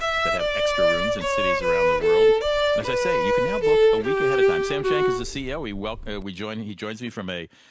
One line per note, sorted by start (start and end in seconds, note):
0.00 0.39 E5
0.39 1.19 D5
1.21 1.61 C#5
1.61 2.01 B4
2.02 2.41 A4
2.41 2.81 D5
2.84 3.61 B4
3.61 4.01 A4
4.03 4.82 G4
4.82 5.22 F#4